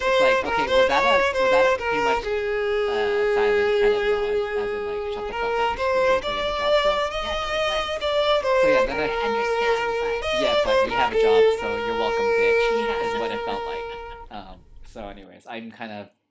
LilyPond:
\new Staff \with { instrumentName = "violin" } { \time 4/4 \tempo 4 = 135 c''4 ais'8 c''8 cis''4 c''4 | ais'4 gis'2.~ | gis'1 | ais'4 c''4 d''2 |
dis''2 d''4 c''4 | ais'2. dis''8 d''8 | c''8 ais'8 a'4 ais'2~ | ais'1 | }